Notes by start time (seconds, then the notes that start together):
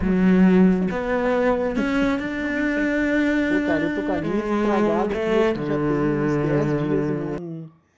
0.01 F#3
0.91 B3
1.76 C#4
2.19 D4
4.22 G#3
5.13 A3
5.55 D3